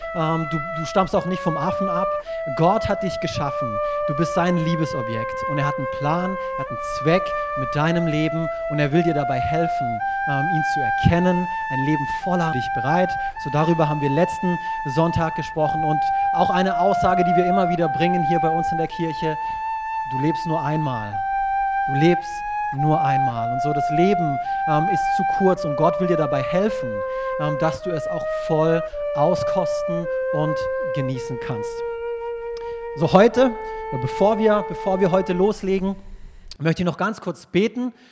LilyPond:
\new Staff \with { instrumentName = "flute" } { \time 4/4 \tempo 4 = 54 e''4 cis''8 d''8 e''4 d''4 | c''2 d''4 e''4 | f''4 g''4 a''4 g''4 | a''2 g''4 f''4 |
g''4 a''2 g''4 | gis''8 g''8 f''4 g''4 d''4 | c''4 dis''4 d''4 c''4 | ais'2 a'2 | }